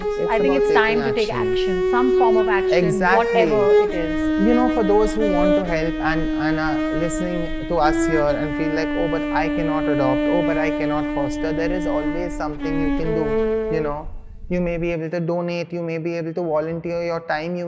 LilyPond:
\new Staff \with { instrumentName = "viola" } { \time 4/4 \tempo 4 = 138 gis'2. fis'4~ | fis'2. ais'4 | gis'4 dis'2. | d'4 dis'2.~ |
dis'2 e'4 d'4~ | d'1~ | d'1~ | d'4 cis'4 a2 | }